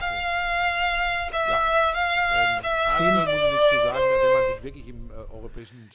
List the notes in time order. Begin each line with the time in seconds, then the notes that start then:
0.00 F5
1.32 E5
1.94 F5
2.63 E5
3.26 D5
3.93 C5